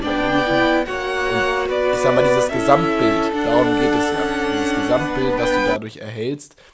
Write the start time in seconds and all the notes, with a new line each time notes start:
0.00 B3 D4 D5 G5
0.46 E4
0.85 A#3 F#4 C#5 F#5
1.68 B3 B4 D5
2.48 C#4 E4 A4 E5
3.33 D4 F#5
4.12 C#4
4.98 B3 B4
5.36 G5